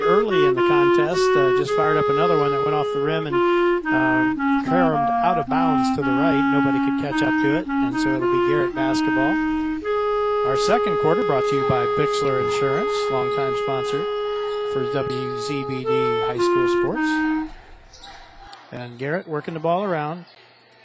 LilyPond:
\new Staff \with { instrumentName = "clarinet" } { \time 4/4 \tempo 4 = 110 gis'8 fis'8 f'4 fis'4 gis'4~ | gis'2 f'4 dis'4 | cis'8 c'8 ais4 c'4 cis'4~ | cis'4 dis'4 cis'8 dis'8 f'4 |
dis'2 gis'2~ | gis'1~ | gis'1~ | gis'4 a'4 f'4 dis'4 | }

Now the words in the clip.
early in the contest, uh, just fired up another one that went off the rim and uh, caromed out of bounds to the right. Nobody could catch up to it, and so it'll be Garrett basketball. Our second quarter brought to you by Bixler Insurance, longtime sponsor for WZBD High School Sports. And Garrett working the ball around.